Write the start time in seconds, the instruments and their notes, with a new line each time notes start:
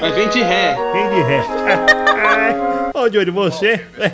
0.00 bassoon G#3, trombone G#4, clarinet B4, flute D#5
0.39 flute F5
0.73 bassoon A#3, trombone F#4, clarinet C#5, flute A#5
1.11 trombone E4
1.46 bassoon C4, trombone D#4, clarinet G#4, flute G#5
1.82 flute G5
2.20 bassoon C#4, trombone C#4, flute F5
2.57 trombone C4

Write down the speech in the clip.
Mas vem de ré. Vem de ré. Ô, Johnny, você.